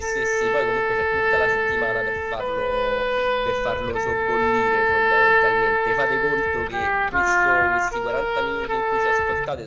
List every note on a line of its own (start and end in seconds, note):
0.00 2.37 A4
2.39 3.94 B4
3.94 6.70 A4
6.71 7.11 G4
7.12 7.91 F4
7.91 8.68 A#4
8.68 9.47 A4